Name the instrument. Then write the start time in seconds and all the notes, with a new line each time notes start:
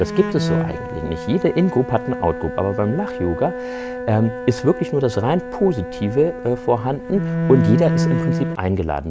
cello
0.00 G#3
0.34 E3
0.70 B3
7.14 E3